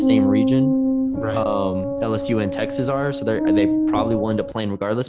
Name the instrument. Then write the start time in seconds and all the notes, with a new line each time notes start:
tuba
0.00 C4
1.14 C#4
3.37 D#4
3.95 C#4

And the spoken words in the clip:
same region. Right. Um, LSU and Texas are. So they they probably will end up playing regardless.